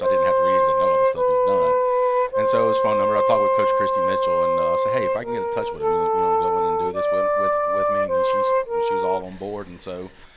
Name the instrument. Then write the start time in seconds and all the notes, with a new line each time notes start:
saxophone
0.00 C5
1.14 B4
2.31 C5
5.20 A#4
5.77 A4
6.92 D5
8.07 C5
8.65 A#4